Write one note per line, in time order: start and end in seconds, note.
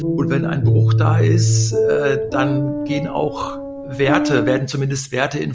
0.00 0.58 E3
0.61 1.72 A2
1.72 2.29 A3
2.31 2.87 D4
2.87 4.03 C#4
4.05 4.59 D4